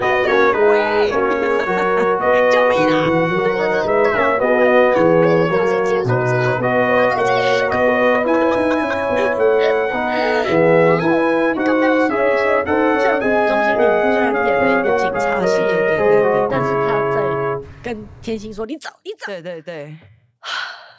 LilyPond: <<
  \new Staff \with { instrumentName = "trumpet" } { \time 4/4 \tempo 4 = 109 dis''8 cis''8 b'4 cis''2 | dis''4 fis''2 e''4 | dis''4 cis''2 b'4 | dis''4 fis''4 dis''4 gis''4~ |
gis''4 fis''2 e''4 | gis''4 fis''4 e''4 fis''4 | gis''4 fis''4 f''4 fis''8 f''8 | dis''2 cis''2 | }
  \new Staff \with { instrumentName = "horn" } { \time 4/4 fis'4 gis'4 fis'8 gis'8 ais'4 | b'2 ais'4 b'8 cis''8 | fis'4 gis'4 fis'2 | b'4 cis''4 b'2 |
cis''2 b'8 a'8 gis'4 | b'4 c''4 cis''4 c''8 cis''8 | dis''2 cis''2~ | cis''4 c''4 gis'2 | }
  \new Staff \with { instrumentName = "trombone" } { \time 4/4 b8 cis'8 dis'4 cis'4 fis'4~ | fis'2~ fis'8 dis'4 cis'8 | b2 ais4 dis'4 | fis'2. e'4~ |
e'2 dis'4 b4 | e'4 fis'4 gis'4 a'4 | gis'2. fis'8 gis'8 | ais'4 gis'8 fis'8 e'2 | }
  \new Staff \with { instrumentName = "tuba" } { \time 4/4 b8 ais8 gis4 ais4 fis4 | b4 dis8 e8 fis4 gis8 ais8 | b4 e4 fis4 b,4 | b4 ais4 b4 e'8 dis'8 |
cis'8 b8 a4 b4 e4 | e'4 dis'4 cis'4 dis'8 cis'8 | c'8 gis8 ais8 c'8 cis'8 c'8 ais8 gis8 | fis4 gis4 cis2 | }
>>